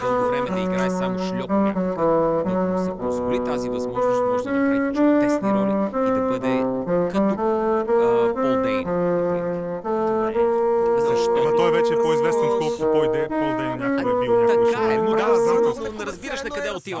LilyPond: \new Staff \with { instrumentName = "bassoon" } { \time 4/4 \tempo 4 = 122 b4 fis2 g8 fis8 | e4 fis4 b,2 | b4 cis'4 d'4 g4 | c'4 c4 f8 g8 a4 |
ais4 c'4 f2 | a4 ais2.~ | ais2 dis4 dis'4 | cis'8 b8 ais4 a4 ais4 | }